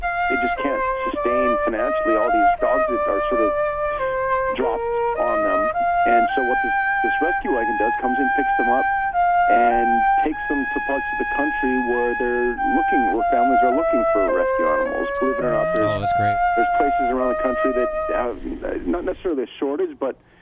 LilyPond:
\new Staff \with { instrumentName = "flute" } { \time 4/4 \tempo 4 = 105 f''4 c''4 d''4 dis''4 | f''8 dis''8 d''2 c''4 | ais'4 dis''4 f''4 g''4~ | g''4 gis''4 g''2 |
f''4 g''4 gis''2~ | gis''2 g''4 f''4 | e''4 c''4 cis''4 dis''4 | f''2 dis''2 | }